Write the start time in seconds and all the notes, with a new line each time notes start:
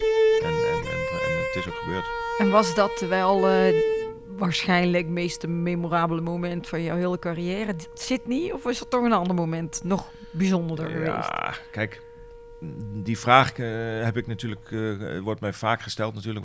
0.00 A4
0.41 A#4
0.83 C5
1.68 A#4
3.33 A4
4.17 A#4